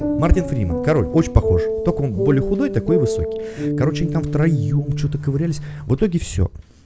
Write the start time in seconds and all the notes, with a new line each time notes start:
0.00 D4
0.33 C#4
0.68 B3
1.41 A3
2.16 G3
2.86 A3
3.57 D3